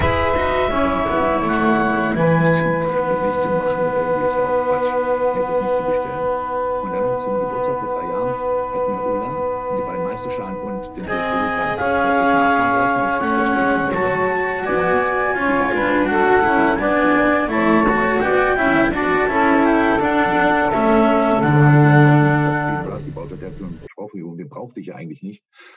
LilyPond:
<<
  \new Staff \with { instrumentName = "clarinet" } { \time 4/4 \tempo 4 = 84 e''2 fis''4 gis''4 | fis''1~ | fis''1~ | fis''2.~ fis''8 gis''8~ |
gis''8 f''2 fis''4 a''8~ | a''8 gis''2 fis''4 gis''8~ | gis''8 a''4 g''4 a''4 g''8 | fis''4 e''4 fis''2 | }
  \new Staff \with { instrumentName = "saxophone" } { \time 4/4 b'4 cis''2 b'4~ | b'1~ | b'1~ | b'2.~ b'8 dis''8~ |
dis''8 cis''2.~ cis''8~ | cis''8 d''4 cis''8 b'8 a'4 d''8~ | d''8 cis''4 d''8 e''8 d''8 a'4~ | a'1 | }
  \new Staff \with { instrumentName = "cello" } { \time 4/4 gis'8 fis'8 e'2. | dis'1~ | dis'1~ | dis'2.~ dis'8 gis'8~ |
gis'2~ gis'8 cis'4 fis'8~ | fis'4. f'4 fis'8 e'8 d'8~ | d'8 e'8 fis'4 e'8 fis'8 e'4 | d'4 cis'4 d'2 | }
  \new Staff \with { instrumentName = "double bass" } { \time 4/4 e'8 dis'8 cis'8 b8 a4 e4 | b1~ | b1~ | b2.~ b8 c'8~ |
c'8 cis'2 a8 gis8 fis8~ | fis8 b4 cis'8 d'4 cis'8 b8~ | b8 a4 b8 cis'8 d'8 cis'4 | d'4 a4 d2 | }
>>